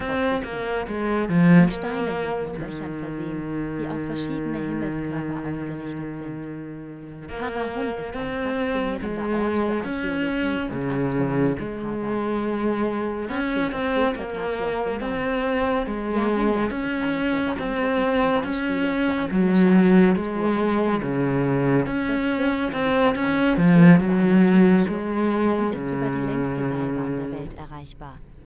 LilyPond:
\new Staff \with { instrumentName = "cello" } { \time 4/4 \tempo 4 = 70 c'8 ais8 gis8 f8 ais4 dis4~ | dis1~ | dis8 ais4 c'4 gis4 cis'8~ | cis'8 cis4 gis2 cis'8 |
c'8 ais4 c'4 gis4 cis'8~ | cis'8 c'4 cis'4 fis4 gis8~ | gis8 cis4 cis'4 c'8 cis'8 f8 | fis4 gis4 cis2 | }